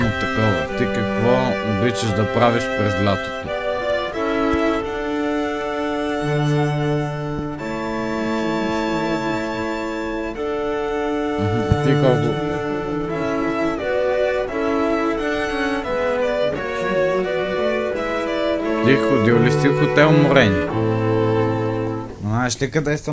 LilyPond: <<
  \new Staff \with { instrumentName = "violin" } { \time 4/4 \tempo 4 = 87 e''4 d''2 e''4~ | e''4 d''4 e''4 fis''4~ | fis''2. a''4~ | a''2. fis''4~ |
fis''2. e''4 | d''4 e''4 fis''4 e''8 d''8 | cis''4 d''4 e''8 d''8 cis''4 | b'2 a'2 | }
  \new Staff \with { instrumentName = "clarinet" } { \time 4/4 c''4 b'2 c''4~ | c''4 d''4 a'2~ | a'2. cis''4~ | cis''2. a'4~ |
a'1 | b'4 a'2 b'4 | cis''4 b'2 a'4~ | a'4 gis'4 e'2 | }
  \new Staff \with { instrumentName = "cello" } { \time 4/4 g'1~ | g'4. f'8 e'4 d'4~ | d'2. e'4~ | e'2. d'4~ |
d'2. e'4 | fis'4 e'4 d'8 cis'8 b4 | fis'2 e'2 | fis'4 e'8 d'8 c'2 | }
  \new Staff \with { instrumentName = "double bass" } { \time 4/4 c'4 g2 c'4~ | c'4 b4 cis'4 d'4~ | d'4 d2 a4~ | a2. d'4~ |
d'4 d4 d'4 cis'4 | b4 cis'4 d'4 gis4 | ais4 b8 a8 gis4 a4 | d4 e4 a,2 | }
>>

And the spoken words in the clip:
но такова. Ти какво обичаш да правиш през лятото? Вече нищо не обичам. А ти колко... Обичам да хода на местото. На чист въздух. Ти ходил ли си в хотел Морени? Знаеш ли къде са